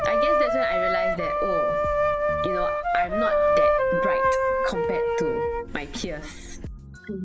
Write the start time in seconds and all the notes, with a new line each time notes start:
0.00 D5
0.46 E5
1.17 D5
2.83 F5
3.08 D#5
3.31 D5
3.78 C5
4.73 A#4